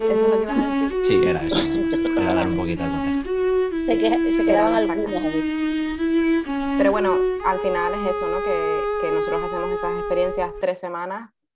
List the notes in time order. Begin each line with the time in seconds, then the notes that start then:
0.00 A3
0.48 C#4
0.90 F#4
1.40 E4
2.76 C#4
3.25 F#4
3.71 E4
5.07 D#4
5.98 E4
6.45 C#4
6.94 F#4
7.39 G#4